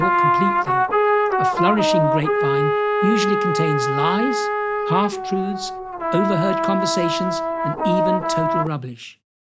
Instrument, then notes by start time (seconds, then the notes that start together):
trombone
0.00 F4
0.66 F#4
0.91 G#4
1.31 F#4
1.56 F4
1.77 D#4
2.24 G#4
5.11 F#4
6.00 E4
7.79 D#4
8.21 E4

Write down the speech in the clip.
or complete, though. A flourishing grapevine usually contains lies, half truths, overheard conversations, and even total rubbish.